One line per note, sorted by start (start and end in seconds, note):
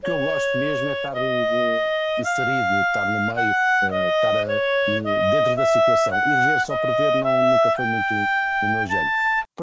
0.03 1.13 C#5
1.13 2.23 D#5
2.23 3.34 F5
3.35 3.90 F#5
3.90 4.45 D#5
4.46 5.02 C#5
5.04 5.56 D#5
5.56 6.11 E5
6.11 6.66 F#5
6.68 7.23 D#5
7.23 7.76 E5
7.76 8.87 G5
8.88 9.44 A5